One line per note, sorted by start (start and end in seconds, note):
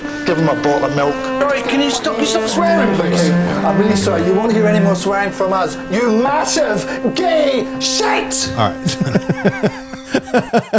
0.00 1.00 D4
1.01 1.49 C4
1.49 1.99 A#3
2.03 2.52 A3
2.52 3.00 G3
3.00 3.50 F3
3.52 4.02 G3
4.03 4.50 A3
4.50 4.98 F3
4.98 10.48 C4